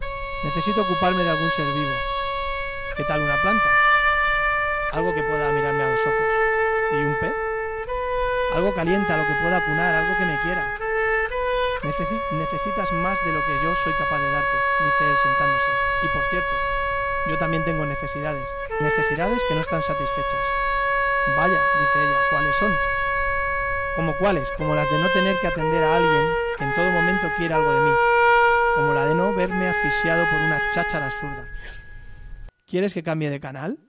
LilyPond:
\new Staff \with { instrumentName = "oboe" } { \time 4/4 \tempo 4 = 61 cis''2. d''4~ | d''4 a'2. | b'4 gis'2 a'8 b'8 | cis''1~ |
cis''2. a'8 b'8 | cis''1~ | cis''4 c''4 ais'4 gis'4 | ais'2 gis'2 | }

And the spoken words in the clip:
Necesito ocuparme de algún ser vivo. ¿Qué tal una planta? Algo que pueda mirarme a los ojos. ¿Y un pez? Algo caliente a lo que pueda acunar, algo que me quiera. Necesi- necesitas más de lo que yo soy capaz de darte, dice él sentándose. Y por cierto, yo también tengo necesidades. Necesidades que no están satisfechas. Vaya, dice ella, ¿cuáles son? ¿Como cuáles? Como las de no tener que atender a alguien que en todo momento quiere algo de mí. Como la de no verme asfixiado por una cháchara absurda. ¿Quieres que cambie de canal?